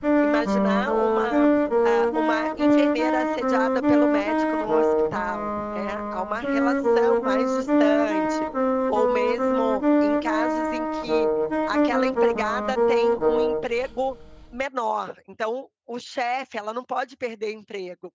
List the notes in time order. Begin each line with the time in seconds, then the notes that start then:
0.02 D4
0.44 G3
0.84 A3
1.30 D4
1.69 A#3
2.12 D#4
2.58 D4
2.97 D#4
3.40 C4
3.81 D4
4.25 D#4
4.67 D#3
5.10 G#3
6.42 C#4
6.82 A#3
7.21 C4
7.66 D4
8.08 D#4
8.53 C4
8.93 B3
9.37 C4
9.80 D4
10.23 D#4
11.06 D#3
11.49 D#4
11.73 D4
11.90 C4
12.15 A#3
12.34 G#3
12.74 A#3
13.19 D#3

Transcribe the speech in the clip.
imaginar uma uma enfermeira assediada pelo médico no hospital, né? há uma relação mais distante, ou mesmo em casos em que aquela empregada tem um emprego menor, então o chefe, ela não pode perder emprego.